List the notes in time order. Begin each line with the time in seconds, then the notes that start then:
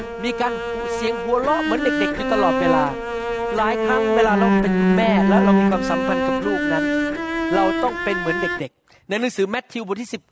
0.00 A#3
1.46 D#4
1.78 D4
2.17 C4
2.87 A#3
3.60 A3
4.28 G3
4.65 F#3
5.03 G3
5.72 C4
6.42 D4
7.15 E4
7.88 F4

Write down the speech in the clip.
มีการเสียงหัวเราะเหมือนเด็ก ๆ อยู่ตลอดเวลาหลายครั้งเวลาเราเป็นคุณแม่แล้วเรามีความสัมพันธ์กับลูกนั้นเราต้องเป็นเหมือนเด็กๆ ในหนังสือแมทธิวบทที่